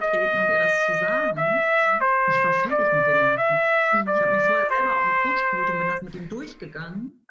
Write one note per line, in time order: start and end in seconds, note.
0.00 1.35 D#5
1.36 2.00 E5
2.00 2.68 C5
2.70 3.37 D5
3.37 4.04 E5
4.06 4.70 D5
4.70 6.05 C5